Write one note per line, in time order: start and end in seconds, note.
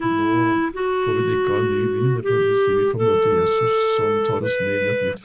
0.00 0.72 E4
0.73 2.21 F#4
2.22 2.96 G4
2.96 4.41 A4
4.41 5.15 B4